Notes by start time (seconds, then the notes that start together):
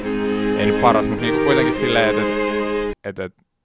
0.00 G#2 C4 D#4 G#4
1.17 D#3 D#4 G4 A#4
1.72 G#3 G#4 C5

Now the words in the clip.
ei nyt paras, mutta niinku kuitenkin silleen, että, että, että